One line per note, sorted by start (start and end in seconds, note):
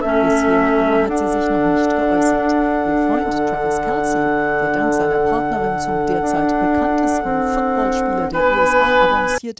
0.00 1.07 A3
0.00 1.08 C#4
0.00 8.30 A4
0.00 1.07 E5
1.07 3.22 D4
1.07 9.38 D4
1.07 8.31 F#5
3.24 6.18 D3
6.21 7.24 D4
7.24 8.31 C4
8.32 9.38 B3
8.32 9.38 B4
8.32 9.38 G#5